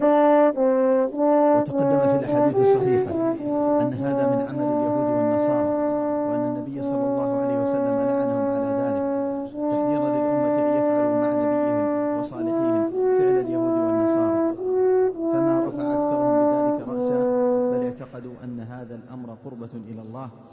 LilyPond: \new Staff \with { instrumentName = "horn" } { \time 4/4 \tempo 4 = 107 d'4 c'4 d'4 cis'4 | d'8 g'8 fis'8 e'8 d'4 cis'4 | d'1 | cis'1~ |
cis'4 d'2.~ | d'2 e'4 fis'4 | e'2 fis'4 e'4 | d'2 b2 | }